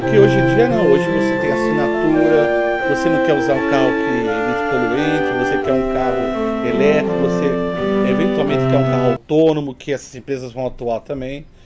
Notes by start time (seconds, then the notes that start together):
0.00 C3 E4 C5 G5
0.70 F3 F4
0.76 A5
1.04 G3 E4
1.40 A3 F4
1.79 D5
1.93 E5
2.10 A#3 D5 G5
2.80 C4 E4 C5
3.35 A#4
3.53 C#4 A4 A5
4.22 D4 F5
4.93 B3 G4 G5
5.63 C4 E5
5.99 B3
6.34 A3 A4
6.70 G3
7.05 F3 D5
7.76 G3 B3 G4
8.47 C3 C4 E5
8.84 B3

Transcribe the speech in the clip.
O que hoje em dia não, hoje você tem assinatura, você não quer usar um carro que emite poluente, você quer um carro elétrico, você eventualmente quer um carro autônomo, que essas empresas vão atuar também.